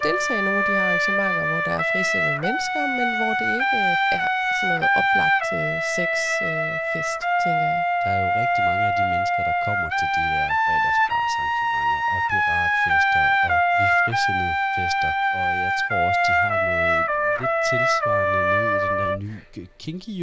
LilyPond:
\new Staff \with { instrumentName = "trumpet" } { \time 4/4 \tempo 4 = 100 d''2. e''4 | fis''2 g''4 fis''4 | g''4 e''2. | f''1~ |
f''8 g''4 a''4 ais''4.~ | ais''8 gis''4 g''4 f''4 g''8~ | g''2~ g''8 f''4 e''8~ | e''8 d''8 e''4 d''2 | }